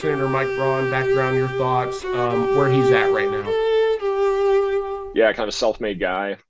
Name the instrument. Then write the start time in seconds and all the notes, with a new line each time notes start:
violin
0.00 G4
2.03 F#4
2.30 G4
3.45 A4
3.99 G4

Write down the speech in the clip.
Senator Mike Braun. Background, your thoughts, um, where he's at right now. Yeah, kind of self-made guy.